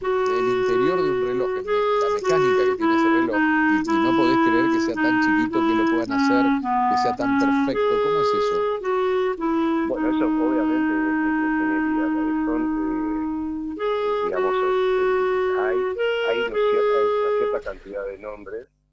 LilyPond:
\new Staff \with { instrumentName = "clarinet" } { \time 4/4 \tempo 4 = 109 fis'2. gis'4 | fis'4 e'4 dis'4 e'4~ | e'4 dis'4 e'4 cis'4 | b4 cis'4 gis'2 |
fis'4 e'4 dis'2~ | dis'1~ | dis'4 gis'4 fis'2~ | fis'4 ais'4 gis'2 | }